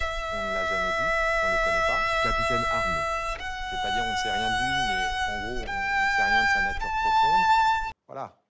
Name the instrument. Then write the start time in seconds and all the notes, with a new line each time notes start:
violin
0.00 E5
3.39 F#5
5.66 G5
6.79 A5